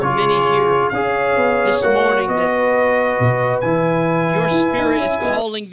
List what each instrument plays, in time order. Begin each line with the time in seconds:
0.00 tuba C#3, trombone F4, horn G#4, trumpet C#5
0.89 tuba C#4, trombone G#4, horn C#5, trumpet F5
1.36 tuba B3
1.80 tuba A#3, trombone F#4, trumpet F#5
2.27 tuba B3, horn B4, trumpet D#5
3.19 tuba B2
3.60 tuba E3, trombone E4, trumpet G#5
4.51 tuba E4
4.78 tuba D#4
4.97 tuba C#4, horn E5
5.21 tuba B3, horn D#5